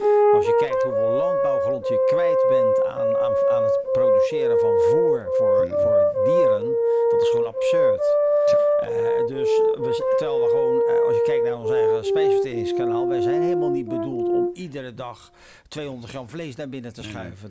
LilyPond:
\new Staff \with { instrumentName = "horn" } { \time 4/4 \tempo 4 = 132 gis'4 ais'8 c''8 cis''2 | c''2~ c''8 cis''4.~ | cis''8 c''4 ais'2 c''8~ | c''8 d''4 c''4 ais'4.~ |
ais'8 c''4 d''2 ais'8~ | ais'8 a'4 ais'8 c''8 ais'4.~ | ais'4. a'4 g'4 f'8~ | f'2~ f'8 e'8 f'4 | }